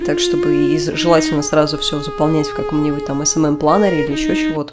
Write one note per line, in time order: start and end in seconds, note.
0.00 0.91 F4
0.93 1.37 D#4
1.37 3.66 G#4
3.68 4.10 A#4
4.10 4.56 D#4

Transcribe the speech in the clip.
так, чтобы и желательно сразу все заполнять в каком-нибудь там SMM-планере или еще чего-то,